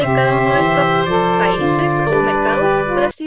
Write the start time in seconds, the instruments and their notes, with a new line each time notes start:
0.00 tuba C3, saxophone G4, oboe C5, trumpet E5
0.54 tuba E3
1.05 tuba F3, saxophone A4, trumpet D5
1.56 tuba D3, saxophone F4
2.09 tuba G3, saxophone D4, oboe B4
2.58 saxophone G4
2.84 saxophone F4